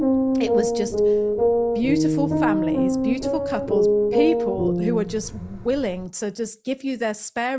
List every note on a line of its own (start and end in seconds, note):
0.00 0.45 C4
0.45 0.91 A#3
0.91 1.37 G#3
1.38 1.83 A#3
1.83 2.29 D#3
2.30 2.74 D#4
2.74 3.20 C4
3.22 3.67 C#4
3.68 4.12 G#3
4.12 4.57 A#3
4.58 5.04 F3